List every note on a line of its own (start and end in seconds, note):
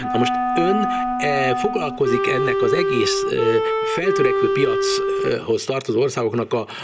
0.00 2.00 B3
2.02 3.34 G4
3.34 4.00 A4
4.02 5.33 G4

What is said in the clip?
Na most ön foglalkozik ennek az egész feltörekvő piachoz tartozó országoknak a,